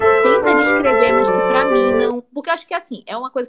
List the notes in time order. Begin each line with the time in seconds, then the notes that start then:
0.00 A3 A4 C5 E5
0.22 G4 B4
0.41 D4 F4 A4 F5
0.62 G4 B4
0.83 A3 A4 C5 E5
1.07 G3
1.26 F#3 D5
1.68 G3 G4
1.90 A3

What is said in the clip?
tenta descrever, mas que pra mim não, porque eu acho que assim, é uma coisa